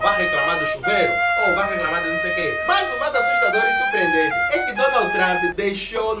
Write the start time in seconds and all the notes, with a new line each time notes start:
0.00 D#5
0.82 F5
1.61 D#5
3.12 F5
3.53 G5
3.91 G#5
4.31 F5
4.53 F#5
4.75 G#5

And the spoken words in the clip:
vai reclamar do chuveiro, ou oh, vai reclamar de não sei o quê. Mas o mais assustador e surpreendente é que Donald Trump deixou